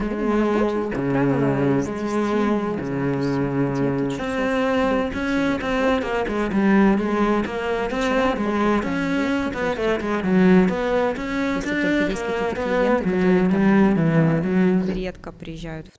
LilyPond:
\new Staff \with { instrumentName = "cello" } { \time 4/4 \tempo 4 = 129 gis2 cis2 | gis2 cis2~ | cis4 c'2 cis'4 | c'4 ais8 gis8 g4 gis4 |
ais4 c'4 gis4 cis'4~ | cis'8 b8 a8 gis8 fis4 b4 | cis'4 d'4 ais4 b4 | fis4 g4 e4 fis4 | }